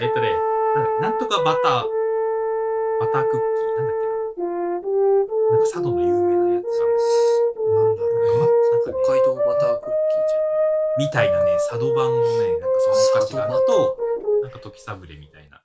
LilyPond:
\new Staff \with { instrumentName = "horn" } { \time 4/4 \tempo 4 = 133 a'2. b'4 | a'1~ | a'4.~ a'16 f'4 g'4 a'16~ | a'8. f'2 ais'4~ ais'16~ |
ais'8. a'4 ais'2 c''16~ | c''8. d''4 dis''2~ dis''16~ | dis''8. d''4~ d''16 ais'2 | c''4. dis''8 c''4 ais'8 gis'8 | }